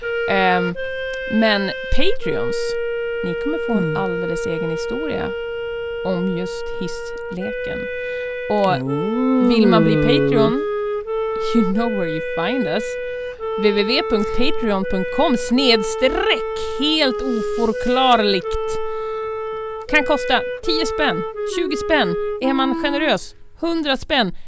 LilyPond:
\new Staff \with { instrumentName = "clarinet" } { \time 4/4 \tempo 4 = 83 ais'4 c''2 ais'4~ | ais'1~ | ais'2~ ais'16 b'4.~ b'16~ | b'16 a'4 b'4 gis'4 a'8.~ |
a'16 b'2~ b'16 a'4.~ | a'8 b'4 a'2 gis'8~ | gis'8 b'4 a'2 b'8~ | b'8 a'4 gis'16 fis'16 gis'4 e'4 | }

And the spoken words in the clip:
Ehm, men Patreons, ni kommer få en alldeles egen historia om just hissleken. Och vill man bli Patreon, you know where you find us. www.patreon.com snedstreck helt oförklarligt. Kan kosta 10 spänn, 20 spänn, är man generös 100 spänn.